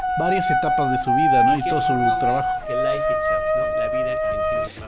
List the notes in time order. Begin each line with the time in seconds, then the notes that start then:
0.00 F#5
1.05 G5
1.59 F#5
2.62 D#5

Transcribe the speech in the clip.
varias etapas de su vida, ¿no? Y, qué todo su trabajo. Que Life Itself, ¿no? La vida en sí misma.